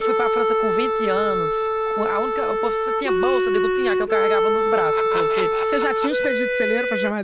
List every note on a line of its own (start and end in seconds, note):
0.00 3.04 A4
3.04 4.06 F#4
4.07 6.10 A4
6.10 7.11 B4